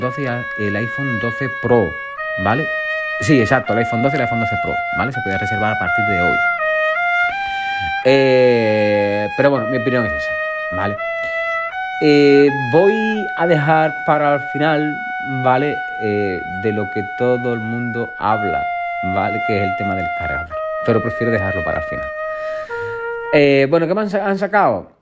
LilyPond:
\new Staff \with { instrumentName = "trumpet" } { \time 4/4 \tempo 4 = 82 cis''2. dis''4~ | dis''4 f''2 fis''4 | f''4 dis''8 f''8 g''4 gis''4~ | gis''4 dis''2 e''4 |
fis''4 gis''4 fis''2~ | fis''1~ | fis''4 f''2. | dis''2. ais'4 | }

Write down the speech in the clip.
12 y el iPhone 12 Pro, ¿vale? Sí, exacto, el iPhone 12 y el iPhone 12 Pro, ¿vale? Se puede reservar a partir de hoy. Eh, pero bueno, mi opinión es esa, ¿vale? Eh, voy a dejar para el final, ¿vale? Eh, de lo que todo el mundo habla, ¿vale? Que es el tema del cargador. Pero prefiero dejarlo para el final. Eh, bueno, ¿qué más han sacado?